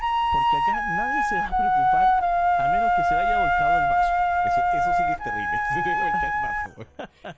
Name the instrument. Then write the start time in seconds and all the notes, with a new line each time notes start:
flute
0.00 A#5
0.72 G#5
1.49 F#5
2.20 F5
5.19 G#5